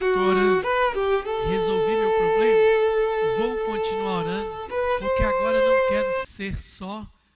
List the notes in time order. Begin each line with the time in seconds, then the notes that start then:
0.01 F#4
0.62 B4
0.94 G4
1.25 A4
4.70 B4
5.01 C5